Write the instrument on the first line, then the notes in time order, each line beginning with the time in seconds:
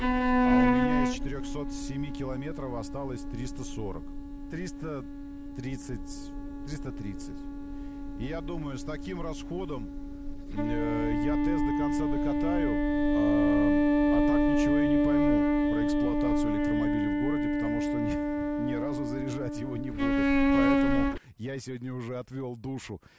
viola
0.00 B3
1.13 C#4
10.56 D4
19.97 C#4